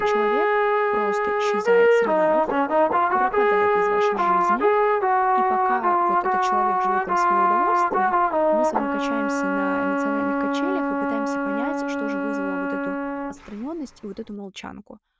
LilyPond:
\new Staff \with { instrumentName = "trombone" } { \time 4/4 \tempo 4 = 144 gis'1 | ais'4 dis'4 cis'8 dis'8 f'8 fis'8 | gis'2 f'4 gis'4 | fis'2 f'4 fis'4~ |
fis'4 f'2 fis'8 f'8 | dis'4 cis'2.~ | cis'1~ | cis'1 | }